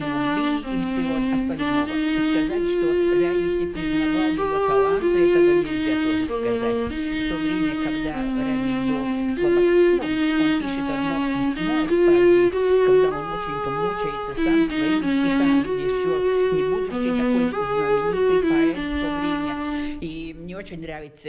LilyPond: \new Staff \with { instrumentName = "viola" } { \time 4/4 \tempo 4 = 96 d'4 c'4. d'8 dis'4 | f'2 dis'4 g'4 | f'4 dis'4 ais4 dis'4~ | dis'4 c'2 f'4 |
dis'4 cis'4. dis'8 f'4 | fis'4 gis'2 e'8 dis'8 | cis'4 fis'2 b4 | gis'4 fis'8 e'8 d'2 | }